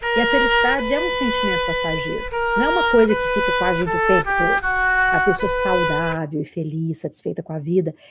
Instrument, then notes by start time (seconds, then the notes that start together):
oboe
0.01 A#4
0.77 B4
2.31 A#4
3.08 B4
3.85 A4
4.24 G4
4.62 F#4
5.38 B4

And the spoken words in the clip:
E a felicidade é um sentimento passageiro, não é uma coisa que fica com a gente o tempo todo. A pessoa saudável e feliz, satisfeita com a vida,